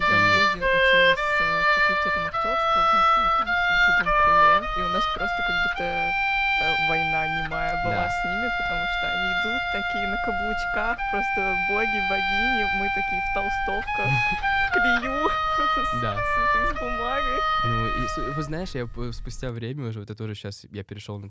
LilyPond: \new Staff \with { instrumentName = "oboe" } { \time 4/4 \tempo 4 = 104 d''4 c''4 d''2 | e''2 f''4 d''4 | dis''4 f''4 g''2~ | g''4 f''2.~ |
f''2. g''4~ | g''1 | gis''4 g''8 f''8 dis''2 | d''4 dis''2. | }